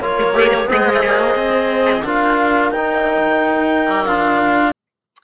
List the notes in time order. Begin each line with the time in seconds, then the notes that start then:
0.00 A#3 F4 A#4 C#5
0.33 G4
0.69 G#3 G#4 C5 D#5
1.02 A#3
1.35 C4
2.03 D4 F4 A#4 F5
2.71 D#4 G5
4.05 D4 F4 F5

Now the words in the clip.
Like, Like, they don't think we know. I loved that. yeah that was hilarious um